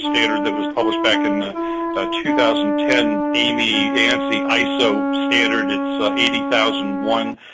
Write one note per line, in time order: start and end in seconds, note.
0.00 0.73 D4
0.75 1.09 E4
1.09 1.46 D4
1.50 2.22 E4
2.22 3.67 D4
3.67 7.33 C#4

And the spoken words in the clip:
standard that was published back in uh, uh 2010, AAMI ANSI ISO standard. It's uh, 80001,